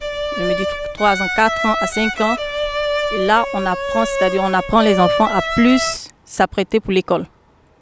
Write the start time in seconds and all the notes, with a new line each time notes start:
0.01 D5
0.97 F#5
1.44 E5
1.91 F#5
2.16 E5
2.37 D5
3.33 C#5
4.77 D5
5.24 E5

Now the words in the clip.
je me dis 3 ans, 4 ans à 5 ans, là, on apprend, c'est-à-dire on apprend les enfants à plus s'apprêter pour l'école.